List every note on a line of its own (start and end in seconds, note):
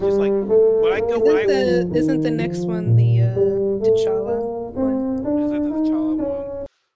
0.00 0.47 G3
0.48 0.95 A3
0.96 1.18 A#3
1.18 1.42 A3
1.42 1.65 G3
1.65 1.89 F3
1.90 2.37 D#3
2.37 2.85 F3
2.85 3.32 A#2
3.34 3.80 G3
3.80 4.26 A3
4.26 4.73 A#3
4.76 5.23 C4
5.24 5.69 D4
5.69 6.17 D#4
6.18 6.66 C#4